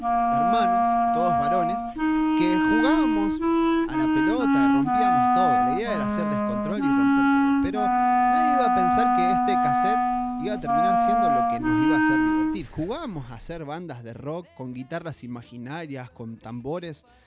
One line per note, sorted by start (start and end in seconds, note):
0.00 1.94 A#3
1.95 3.38 D#4
3.38 3.86 E4
3.89 4.36 D#4
4.36 4.83 C#4
4.83 5.80 B3
5.82 6.77 G#3
6.77 7.72 C#4
7.72 10.62 B3
10.63 11.60 A#3
11.60 12.56 D#4